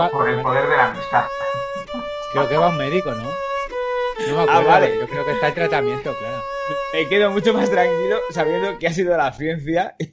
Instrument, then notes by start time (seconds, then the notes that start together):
violin
0.00 A4
0.47 B4
0.94 C#5
1.87 D5
3.23 C#5
3.71 B4
4.15 A4
5.09 B4
5.58 G#4
6.04 C#5
7.41 B4
8.33 A#4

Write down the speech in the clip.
por el poder de la amistad. Creo que va un médico, ¿no? No me ah, acuerdo. Yo creo que está en tratamiento, claro me quedo mucho más tranquilo sabiendo que ha sido la ciencia